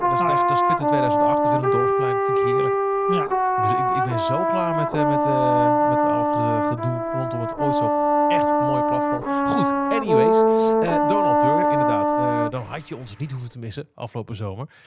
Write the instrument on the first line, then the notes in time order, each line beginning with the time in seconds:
trombone
0.00 F4
0.80 D4
1.62 G4
3.30 F#4
4.09 E4
4.94 D4
6.77 E4
7.57 D4
9.24 C#4
10.05 A3
10.89 D4